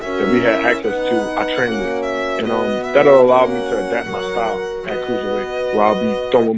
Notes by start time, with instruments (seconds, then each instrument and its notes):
0.00 double bass C#4, horn F#4 A#4, violin E5
0.41 horn E4
0.83 double bass B3, horn D#4 B4, violin F#5
1.62 double bass A#3, horn C#4 F#4
2.02 violin E5
2.42 horn B3, double bass B3, violin D#5
2.82 violin E5
3.24 double bass A#3, horn C#4, violin F#5
4.04 double bass F#3, horn F#4 A#4
4.87 double bass B3, horn B4, violin D#5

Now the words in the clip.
that we had access to. I trained with, and um, that'll allow me to adapt my style at cruiserweight, where I'll be throwing